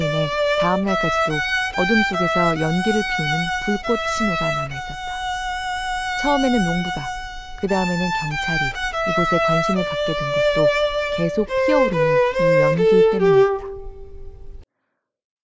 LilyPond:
\new Staff \with { instrumentName = "violin" } { \time 4/4 \tempo 4 = 141 d''2 e''4 fis''4 | g''4 e''4 fis''2~ | fis''4 e''2 fis''4~ | fis''1~ |
fis''2 a''4. g''8~ | g''8 fis''8 e''2 d''4~ | d''2. c''4 | b'4 c''4 a'4 g'4 | }